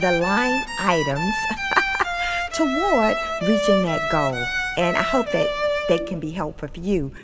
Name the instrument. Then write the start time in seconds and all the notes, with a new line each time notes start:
violin
0.00 G5
0.20 A5
0.67 A#5
0.89 B5
1.15 A5
1.56 G5
2.04 F5
2.50 E5
3.40 D5
3.86 E5
4.32 F#5
4.80 E5
5.25 D5